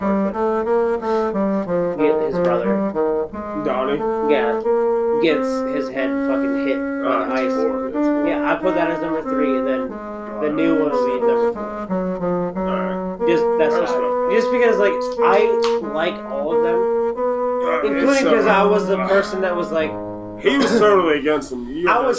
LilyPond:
\new Staff \with { instrumentName = "bassoon" } { \time 4/4 \tempo 4 = 91 g8 a8 ais8 a8 g8 f8 dis8 f8 | g8 dis8 gis4 a4 ais4 | c'4 cis'2 c'4 | d'4 dis'4 c'4 gis4 |
cis'8 b8 ais8 gis8 fis8 f8 fis4 | ais4 b2 ais4 | gis4 ais4 b4 cis'4 | fis4 gis4 gis,4 cis4 | }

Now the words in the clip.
Mark, but his brother, Donnie. yeah, gets his head fucking hit by Oh, the that's ice. four. That's four. Yeah, I put that as number three, and then Oh, the new one will be number four. All right. Just that's I how. that. Just because like I like all of them, Uh, including uh, because I was the uh, person that was like He was totally against him. You I was